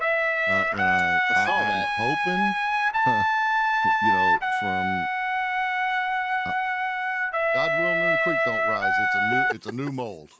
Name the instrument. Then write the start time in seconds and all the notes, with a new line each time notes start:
trumpet
0.00 E5
0.77 F#5
1.45 G#5
2.93 A5
4.41 F#5
7.32 E5
8.80 F#5